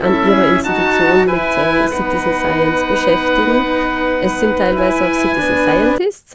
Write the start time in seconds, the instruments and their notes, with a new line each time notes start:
0.00 bassoon C#4, cello E4, oboe A4 E5
0.31 oboe G#4
0.63 bassoon D#4, oboe F#4 A5, cello F#4
1.26 bassoon E4, cello E4, oboe B4 G#5
1.90 bassoon B3, cello D#4, oboe F#5
4.71 bassoon E4, cello E4, oboe G#5
5.36 bassoon B3, cello D4